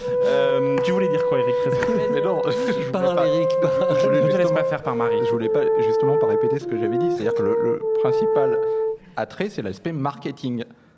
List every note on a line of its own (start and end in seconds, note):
0.00 2.98 B4
2.98 4.78 C5
4.83 5.40 A#4
5.40 6.60 A4
6.61 7.21 F4
7.22 7.79 A#4
7.79 8.99 A4